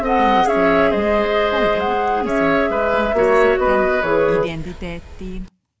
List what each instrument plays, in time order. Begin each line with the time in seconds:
0.00 bassoon C4, clarinet A4, oboe D#5, flute F#5
0.43 bassoon C#4, clarinet G#4, oboe C#5, flute E5
0.90 oboe C5, flute D#5
0.96 bassoon G#3
1.79 flute F#5
2.23 bassoon C#4, oboe C#5, flute E5
2.69 bassoon G#3, oboe B4
3.13 bassoon A#3, clarinet F#4, oboe C#5
3.57 bassoon B3, oboe B4, flute D#5
4.02 bassoon E3, clarinet G#4, flute C#5